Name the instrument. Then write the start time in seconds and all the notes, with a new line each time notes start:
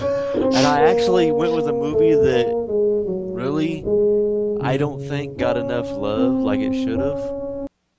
tuba
0.00 C#4
0.40 C4
0.76 A#3
1.92 A3
2.31 A#3
2.67 G#3
3.05 F#3
3.85 G#3
4.60 C#3
5.38 C#4
6.15 C4
6.94 C#4